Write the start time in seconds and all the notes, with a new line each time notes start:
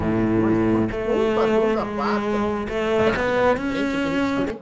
0.00 A2
0.91 A3
1.78 G#3
2.68 A3
3.15 B3
3.57 C#4